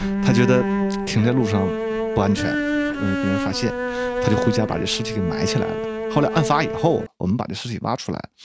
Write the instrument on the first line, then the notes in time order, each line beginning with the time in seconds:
cello
0.00 G3
1.20 A3
2.36 D4
2.94 C#4
3.50 B3
4.72 A3